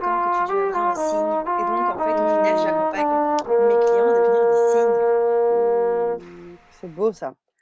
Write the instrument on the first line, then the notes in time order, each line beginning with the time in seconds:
trombone
0.00 F4
0.48 G4
0.73 F4
0.96 D#4
1.45 F4
1.98 D#4
2.94 D4
3.47 A#3